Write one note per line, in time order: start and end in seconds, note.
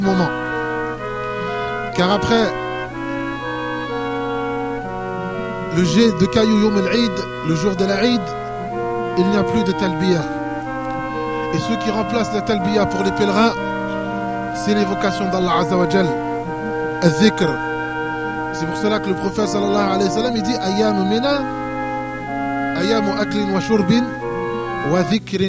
0.01 0.50 B3
0.01 0.98 D#4
0.01 0.97 F#4
0.01 1.46 D#5
0.50 0.96 A#3
0.96 1.93 G#3
0.96 1.92 G#4
0.96 1.92 B4
1.46 1.94 F5
1.92 2.90 D#4
1.92 2.89 F#4
1.92 2.40 A#4
1.92 2.91 F#5
2.41 2.87 C5
2.87 3.38 C#4
2.87 3.37 E4
2.87 4.81 C#5
2.87 3.87 G#5
3.38 3.86 B3
3.38 3.86 D#4
3.86 4.82 A#3
3.86 4.83 C#4
3.86 5.32 F#5
4.82 5.78 F#3
4.82 7.75 F#4
4.82 5.79 A#4
5.32 5.80 E5
5.80 7.74 B3
5.80 8.70 B4
5.80 7.74 D#5
7.74 8.70 G#3
7.74 8.70 G#4
7.74 9.68 F5
8.70 9.68 A#3
8.70 9.67 F4
8.70 10.64 A#4
9.68 10.15 D#4
9.68 12.56 D#4
9.68 11.59 G5
10.15 10.63 D4
10.64 11.12 C4
10.64 12.58 C5
11.12 11.60 A#3
11.59 13.54 G#3
11.59 13.52 F5
12.56 13.53 D4
12.56 14.52 A#4
13.54 14.51 G3
13.54 15.47 D#4
13.54 14.04 D#5
14.04 16.44 F5
14.52 15.48 G#3
14.52 15.50 C5
15.48 16.42 A#3
15.48 16.45 D4
15.48 21.31 A#4
16.42 18.35 D#3
16.42 19.35 D#4
16.42 19.34 G5
18.36 19.33 D#4
19.34 20.30 D4
19.34 20.32 F4
19.34 20.33 F5
20.33 21.28 D#4
20.33 22.25 D#4
20.33 21.30 F#5
21.28 22.25 C4
21.28 24.20 G#4
21.28 22.26 G#5
22.25 23.69 C#4
22.25 23.71 C#4
22.25 22.75 F5
22.78 23.23 C#5
23.23 24.67 G#5
23.69 24.19 C4
23.69 24.18 D#4
24.19 24.67 A#3
24.19 25.15 F4
24.19 25.15 C#5
24.67 25.15 G#3
24.67 24.91 G5
24.92 25.15 F5